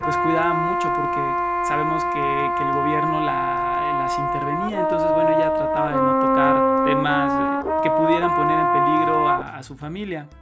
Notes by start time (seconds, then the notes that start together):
0.01 F4
4.72 D#4
5.90 C4
7.06 C#4
7.66 D#4
8.21 F4